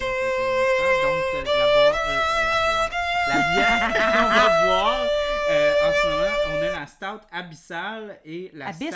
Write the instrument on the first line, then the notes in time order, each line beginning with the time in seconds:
violin
0.00 C5
1.45 D5
1.92 E5
2.91 F5
3.89 E5
4.84 D5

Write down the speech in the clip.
dans quelques instants. Donc, euh, la, boire, euh, la boire. La bière qu'on va boire en ce moment, on a la Stout Abyssal et la Abyss, Stout...